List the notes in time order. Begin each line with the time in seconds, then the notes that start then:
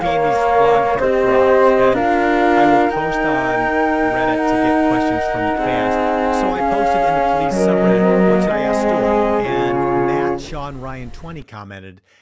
0.00 A#3 A#4 C#5 F5
0.99 C4 G4 C5 D#5
1.92 D4 F4 A#4 F5
2.89 D#4 G5
4.35 F#5
5.57 C4 G#4
6.55 C#4 F5
7.50 F#3 A#4 D#5
7.99 C4
8.24 A#3
8.47 G#3 C4 G#4
9.42 C#3 F4 C#5